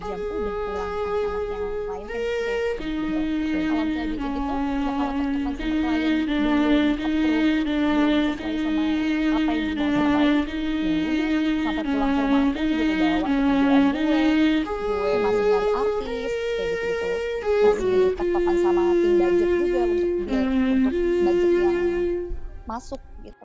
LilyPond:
\new Staff \with { instrumentName = "viola" } { \time 4/4 \tempo 4 = 86 gis'2. ais'4 | dis'2 cis'2 | dis'4 d'4 dis'4 d'4 | dis'2 d'4 dis'4~ |
dis'4 cis'4 dis'4 cis'4 | dis'4 gis'2 ais'4~ | ais'4 gis'8 fis'8 f'2~ | f'4 c'4 f'2 | }